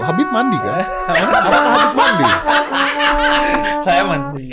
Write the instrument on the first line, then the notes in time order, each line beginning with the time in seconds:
trombone
0.00 F#4
1.21 E4
1.45 D4
1.97 E4
2.43 D4
2.68 C#4
2.92 D4
3.87 C#4